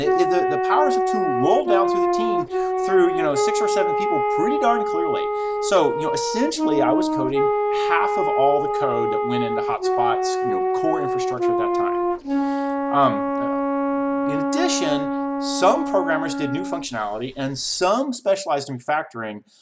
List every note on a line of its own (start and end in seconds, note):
0.00 1.62 F#4
1.63 2.44 F4
2.47 3.28 F#4
3.29 5.73 G#4
5.73 6.53 A#4
6.53 7.32 D#4
7.32 9.75 G#4
9.77 11.35 F#4
11.35 12.16 F4
12.21 16.87 C#4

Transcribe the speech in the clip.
It, it, the, the powers of two roll down through the team through, you know, six or seven people pretty darn clearly. So, you know, essentially I was coding half of all the code that went into Hotspot's, you know, core infrastructure at that time. Um, uh, in addition, some programmers did new functionality and some specialized in refactoring,